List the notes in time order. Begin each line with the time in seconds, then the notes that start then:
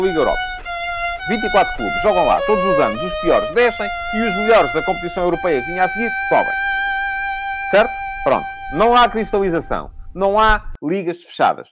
0.00 F#5
0.64 F5
1.18 F#5
1.79 F5
2.09 D#5
2.37 C#5
2.94 D#5
3.57 F5
5.31 G5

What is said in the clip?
Liga Europa. 24 clubes jogam lá todos os anos, os piores descem e os melhores da competição europeia que vinha a seguir sobem. Certo? Pronto. Não há cristalização. Não há ligas fechadas.